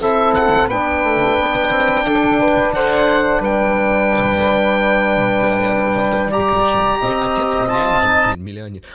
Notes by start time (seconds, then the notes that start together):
0.00 C4 E4 A4 E5
0.34 F#5
0.67 B3 D4 B4 G5
1.03 A3
1.39 B3
1.69 C4
2.05 D4 A4
2.39 B4
2.73 D3 C5 F#5
3.39 G3 B4 G5
6.30 G4 D5 A#5
6.99 C4 D#5
7.68 F4 A5
8.03 D#4